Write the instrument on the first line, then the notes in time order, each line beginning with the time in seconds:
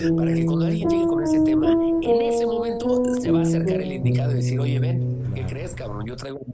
tuba
0.00 E3
0.84 E4
1.21 D#4
1.63 E4
2.05 A#3
2.83 B3
3.25 E3
3.64 F#3
4.02 B2